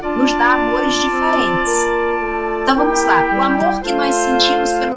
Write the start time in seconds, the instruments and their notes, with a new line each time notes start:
0.00 bassoon D4, clarinet F4, oboe D5, flute A5
1.10 bassoon C4
1.65 bassoon A#3
2.19 bassoon A3
2.73 bassoon A#3, clarinet E4, oboe G4, flute G5
3.30 bassoon G3
3.82 bassoon A3, clarinet F4, oboe C5, flute F5